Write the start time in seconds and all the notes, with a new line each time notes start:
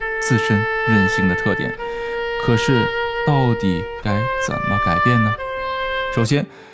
0.00 A4
1.78 A#4
4.05 C5
4.50 D5
5.37 C5